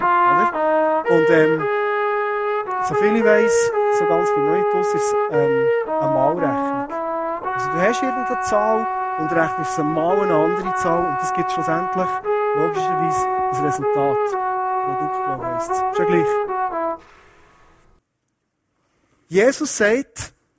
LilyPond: \new Staff \with { instrumentName = "trombone" } { \time 4/4 \tempo 4 = 113 f'4 dis'4 ais'4 gis'4~ | gis'4 fis'8 gis'8 ais'4 gis'4~ | gis'2 ais'4 dis'4 | cis'4 e'4 fis'2~ |
fis'2. gis'4 | fis'2. gis'4 | fis'2 gis'4 fis'4~ | fis'4 e'8 fis'8 gis'4 fis'8 e'8 | }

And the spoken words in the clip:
oder? Und ähm, so viel ich weiss, so ganz nicht aus, ist ähm, eine Malrechnung. Also du hast irgendeine Zahl und rechnest sie mal eine andere Zahl und das gibt schlussendlich logischerweise ein Resultat. Produkt, glaube ich, heisst es. Ist ja gleich. Jesus sagt,